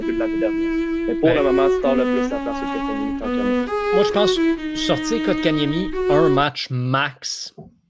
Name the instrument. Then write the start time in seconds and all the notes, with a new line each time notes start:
viola
0.01 E4
1.36 F#4
1.84 B3
2.29 C#4
3.23 B3
3.67 G#4
4.14 F#4
4.36 E4
4.57 D#4
5.93 F#4